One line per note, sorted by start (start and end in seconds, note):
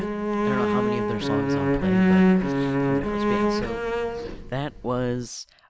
0.00 1.20 G#3
1.20 1.80 C#3
1.80 2.41 F#3
2.42 3.02 C#3
3.02 3.63 G#3
3.64 4.24 A#3